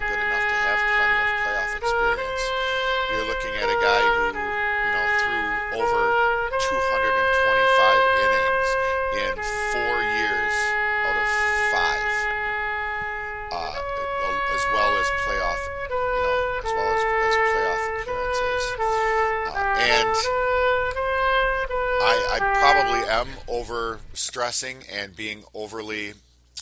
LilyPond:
\new Staff \with { instrumentName = "oboe" } { \time 4/4 \tempo 4 = 83 gis'2~ gis'8 ais'8 c''4~ | c''4 ais'4 gis'2 | ais'4 c''2.~ | c''4 gis'2.~ |
gis'2. cis''4~ | cis''2 b'4 a'4~ | a'4 b'4 a'4 g'8 a'8 | b'4 c''4 b'4 g'4 | }